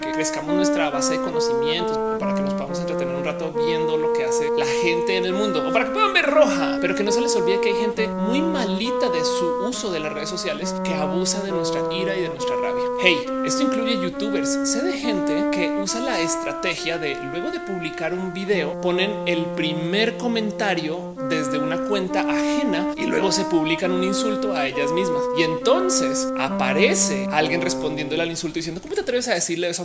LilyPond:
\new Staff \with { instrumentName = "bassoon" } { \time 4/4 \tempo 4 = 68 dis'8 d'8 c'8 ais8 a8 g8 f4 | ais2 c'4 cis'4 | ais4 fis4 b4 gis4 | fis4 e4 b4 c'4 |
cis'4 d'4 e'4 f'4~ | f'4 f2. | c'4 d'4 dis'4 c'4 | b4 c'4 g4 c4 | }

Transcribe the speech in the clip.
que crezcamos nuestra base de conocimientos o para que nos podamos entretener un rato viendo lo que hace la gente en el mundo o para que puedan ver roja, pero que no se les olvide que hay gente muy malita de su uso de las redes sociales que abusa de nuestra ira y de nuestra rabia. Hey, esto incluye youtubers. Sé de gente que usa la estrategia de luego de publicar un video, ponen el primer comentario desde una cuenta ajena y luego se publican un insulto a ellas mismas. Y entonces aparece alguien respondiéndole al insulto diciendo cómo te atreves a decirle eso a